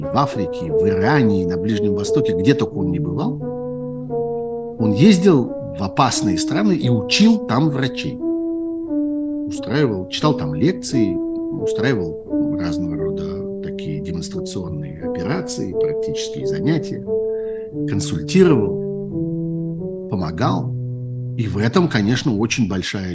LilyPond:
\new Staff \with { instrumentName = "tuba" } { \time 4/4 \tempo 4 = 88 cis'8 b8 a4. gis8 a4 | d4 b4 ais4 b4 | cis'4 dis'4 b2 | e'4 d'4 cis'4 b4 |
e'4 a4 d'4 g4~ | g4 fis4 b4 a4 | g4 a4 d4 g4 | e4 fis4 b,2 | }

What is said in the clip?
и в Африке, и в Иране, и на Ближнем Востоке, где только он не бывал, он ездил в опасные страны и учил там врачей. Устраивал, читал там лекции, устраивал разного рода такие демонстрационные операции, практические занятия, консультировал, помогал. И в этом, конечно, очень большая